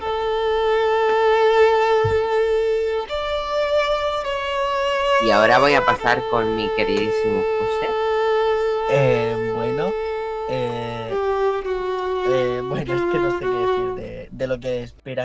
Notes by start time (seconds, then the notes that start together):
0.00 A4
3.09 D5
4.24 C#5
5.69 B4
5.99 A4
11.08 G4
11.65 F#4
12.87 F4
13.41 F#4